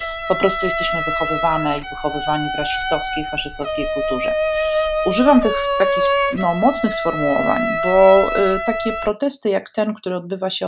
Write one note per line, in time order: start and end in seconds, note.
0.00 1.81 E5
1.82 3.64 F#5
3.64 5.43 D#5
5.43 6.33 C#5
6.37 9.10 E5